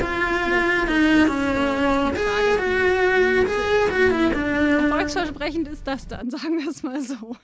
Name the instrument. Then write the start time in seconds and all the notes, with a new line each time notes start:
cello
0.00 F4
0.87 D#4
1.27 C#4
2.15 G#4
2.58 F#4
3.46 G#4
3.89 F#4
4.10 E4
4.33 D4